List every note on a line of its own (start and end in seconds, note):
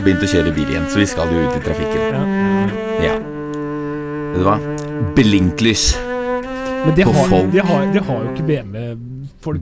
0.00 0.54 D4
0.55 1.07 C#4
1.07 1.61 B3
1.62 2.15 A3
2.15 2.68 G3
2.70 3.21 A3
3.21 5.89 D3
5.91 6.44 B3
6.44 6.97 C4
6.97 7.49 F#3
7.49 8.02 G3
8.02 8.55 C3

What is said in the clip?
begynt å kjøre bil igjen, så vi skal jo ut i trafikken. Ja, ja, ja. Ja. Vet du hva? Blinklys. Men det På har, folk. det, har, det har jo ikke BMW-folk.